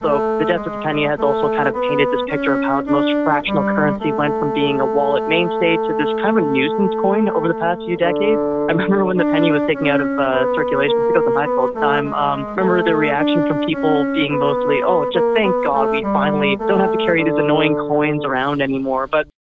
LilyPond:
\new Staff \with { instrumentName = "bassoon" } { \time 4/4 \tempo 4 = 105 a4 gis4 a4 b4 | cis'4 d'4 g4 a4~ | a1~ | a2 d2 |
d'4 cis'4 b4 ais4 | b8 a8 gis4 a4 d'4 | cis'4 b4. ais8 b8 a8 | g4 a4 d2 | }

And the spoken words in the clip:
So, the death of the penny has also kind of painted this picture of how the most fractional currency went from being a wallet mainstay to this kind of a nuisance coin over the past few decades. I remember when the penny was taken out of uh, circulation. I think it was in high school at the time. Um, remember the reaction from people being mostly, "Oh, just thank God we finally don't have to carry these annoying coins around anymore." But